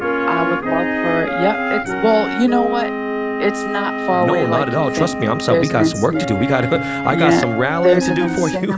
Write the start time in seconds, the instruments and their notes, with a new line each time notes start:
0.00 tuba A#3, clarinet C#4, trumpet F4 C#5
0.61 tuba C4, clarinet D#4, trumpet G#4 D#5
1.22 tuba C#4, clarinet C#4, trumpet F5
1.53 clarinet C4
1.85 tuba F#3, clarinet C#4, trumpet A#4 F#5
2.43 tuba G#3, clarinet C4, trumpet G#4 D#5
6.12 tuba C#4, clarinet C#4, trumpet F5
6.74 tuba C#3
7.35 tuba C#4
7.67 trumpet F#5
7.96 tuba C4, clarinet D#4, trumpet G#5
8.26 trumpet F#5
8.44 trumpet G#5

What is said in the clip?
I would love for, yep, it's, well, you know what? It's not far No, away. No, not like at all. Trust me, I'm sorry. We got some work to do. We got. I got Yeah, some rallying to do for you.